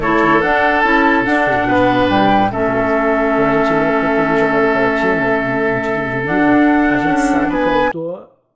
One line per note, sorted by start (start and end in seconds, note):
0.00 0.41 A3
0.00 0.42 E4
0.00 1.67 A4
0.00 0.41 C#5
0.41 0.83 D4
0.41 0.84 D4
0.41 0.80 F#5
0.80 1.25 C#4
0.80 1.24 E4
0.80 1.21 A5
1.24 2.49 D4
1.24 1.68 D4
1.24 2.08 F#5
1.67 2.09 B3
1.67 2.51 B4
2.09 2.51 G3
2.09 2.51 G5
2.50 6.24 A3
2.50 6.24 C#4
2.50 7.49 A4
2.50 6.26 E5
6.24 7.04 D4
6.24 7.91 D4
6.24 7.51 F#5
7.04 7.46 C#4
7.49 7.91 B3
7.49 7.90 B4
7.49 7.92 G#5